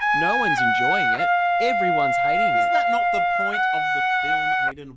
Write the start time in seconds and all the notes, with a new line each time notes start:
0.00 G#5
0.57 F#5
1.18 F5
3.52 F#5